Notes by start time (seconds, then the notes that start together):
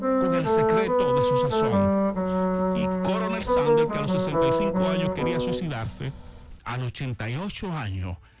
0.00 C4
0.43 A3
0.85 B3
1.49 A3
1.70 G3
2.14 F#3
3.46 B3
3.64 A#3
3.88 G#3
4.07 F#3
4.31 E3
4.72 F#3
5.17 B2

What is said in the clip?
con el secreto de su sazón. Y Coronel Sanders, que a los 65 años quería suicidarse, a los 88 años